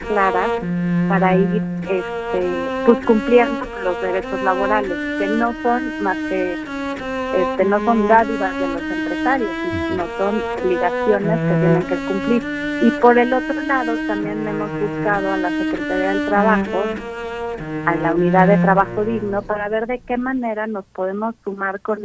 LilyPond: \new Staff \with { instrumentName = "cello" } { \time 4/4 \tempo 4 = 99 ais4 f2 ais4 | c'4 cis'4 ais4 c'4 | d'4 dis'2 cis'8 c'8~ | c'8 gis4 cis'4 dis'4 e'8~ |
e'8 ais4 b4 e4 cis'8~ | cis'8 d'4 dis'2 dis8~ | dis4 dis'4 d'4 g8 a8 | ais4 dis4 f4 ais,4 | }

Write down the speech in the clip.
claras para ir este pues cumpliendo los derechos laborales, que no son más que este no son dádivas de los empresarios, no son obligaciones que tienen que cumplir. Y por el otro lado, también hemos buscado a la Secretaría del Trabajo, a la Unidad de Trabajo Digno, para ver de qué manera nos podemos sumar con